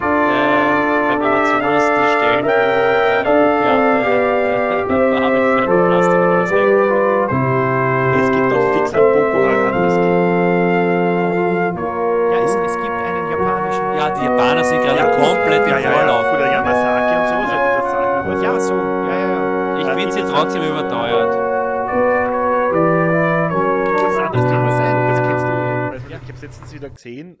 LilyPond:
<<
  \new Staff \with { instrumentName = "trumpet" } { \time 4/4 \tempo 4 = 74 d''4. e''8 f''4 g''4 | f''2 e''4 d''4~ | d''4 c''2 e''4 | f''2~ f''8 cis''4.~ |
cis''4. dis''4 f''4 fis''8~ | fis''8 gis''4. fis''2~ | fis''2. d''8 cis''8 | d''4 cis''4 b'2 | }
  \new Staff \with { instrumentName = "horn" } { \time 4/4 a'2 d''4 e''4 | d''2 c''2 | b'4 g'2 c''8 ais'8 | a'2~ a'8 ais'4.~ |
ais'4. b'2 cis''8~ | cis''8 dis''4 cis''4 ais'4.~ | ais'2 cis''4 b'4~ | b'4 ais'4 fis'2 | }
  \new Staff \with { instrumentName = "trombone" } { \time 4/4 f'4. g'8 a'4 ais'4 | a'4 g'2 a'4 | g'8 f'8 e'4. d'8 c'4~ | c'2 f'2~ |
f'8 fis'2 gis'4 fis'8~ | fis'4. f'4 cis'4.~ | cis'2 fis'2 | g'8 e'8 cis'8 d'16 e'16 d'2 | }
  \new Staff \with { instrumentName = "tuba" } { \time 4/4 d'2. cis'4 | d'8 c'8 b4 c'4 f4 | g4 c4 c'8 ais8 a8 g8 | f2~ f8 ais4.~ |
ais8 fis4 b4 ais8 gis8 ais8~ | ais8 b4 cis'4 fis4.~ | fis2 ais4 b4 | e4 fis4 b,2 | }
>>